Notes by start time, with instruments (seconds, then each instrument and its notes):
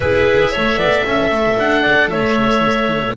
0.00 double bass E4, viola G#4, clarinet B4, oboe E5
0.52 double bass A3, viola A4, clarinet C#5
0.76 double bass B3, clarinet D5
1.05 double bass C#4, clarinet E5
1.31 double bass A3
1.58 double bass D4, oboe F#5
1.82 clarinet D5
2.09 double bass A3, clarinet C#5, oboe E5